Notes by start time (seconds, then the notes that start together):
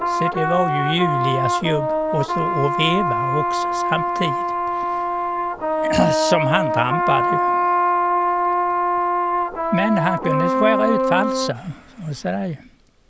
0.00 F4
0.34 F#4
0.97 F4
1.63 D#4
2.28 F4
5.60 D#4
6.88 F4
9.55 E4
10.23 C4